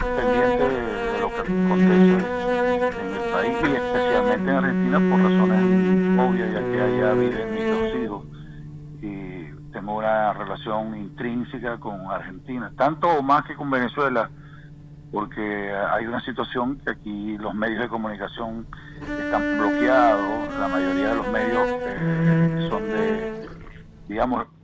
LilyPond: \new Staff \with { instrumentName = "cello" } { \time 4/4 \tempo 4 = 82 b4 ais4 fis4 b4 | ais4 b4 fis2~ | fis4 b,4 a4 d4~ | d1~ |
d1~ | d1~ | d2 d'2 | cis'4 b4 e4 a4 | }